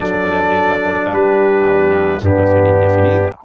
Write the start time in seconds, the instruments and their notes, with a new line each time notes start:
0.00 tuba F#3, trombone D4, horn A4, trumpet D5
1.11 tuba G3, horn G4, trumpet B4
2.21 tuba G2, trombone B3, horn D4, trumpet G4